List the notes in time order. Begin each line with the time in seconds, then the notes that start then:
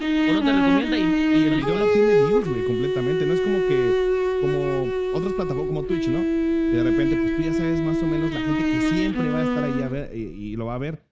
0.00 D#4
0.41 C#4
0.83 D#4
1.61 G#4
2.45 F#4
5.88 E4
8.31 D#4
9.14 B3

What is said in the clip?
o no te recomienda y. Y el video no tiene views, güey, completamente. No es como que, como otras plataformas, como Twitch, ¿no? Que de repente, pues tú ya sabes más o menos la gente que siempre va a estar ahí a ver y, y lo va a ver.